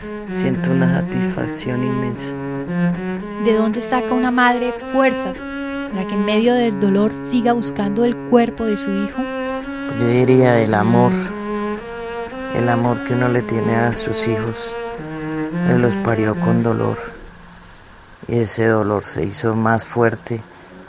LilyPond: \new Staff \with { instrumentName = "cello" } { \time 4/4 \tempo 4 = 112 gis8 fis8 f4 fis8 dis8 gis4 | cis4 f8 fis8 gis4 a4 | ais4 c'4 cis'4 gis4 | cis1 |
cis'4 c'4 cis'4 cis4 | fis4 gis4 ais4 c'4 | cis'4 gis4 a4 ais4 | dis4 f8 g8 a8 f8 ais4 | }